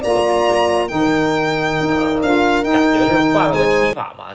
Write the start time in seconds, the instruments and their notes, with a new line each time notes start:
0.00 tuba A#3, saxophone F4, horn D5, violin A#5
0.88 tuba D#3, saxophone D#4, horn A#4, violin G5
1.80 tuba D#4
2.22 tuba D4, saxophone F4, violin F5
2.62 saxophone D#4, tuba D#4, violin G5
3.07 tuba D#3
3.52 tuba G#3, horn C5, violin G#5